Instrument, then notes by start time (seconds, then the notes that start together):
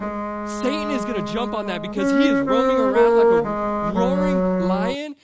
bassoon
0.00 G#3
1.95 C#4
2.45 C4
2.93 A#3
3.42 G#3
3.93 F#3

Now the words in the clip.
Satan is going to jump on that because he is roaming around like a roaring lion.